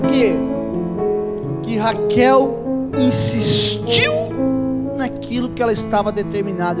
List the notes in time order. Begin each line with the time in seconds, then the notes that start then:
0.00 C4
0.47 C#4
0.71 F3
0.95 G#3
1.42 C#3
1.92 G#3
2.40 A#3
2.64 C4
2.93 C#4
3.39 G#3
3.85 A#3
4.36 C4
4.83 C#4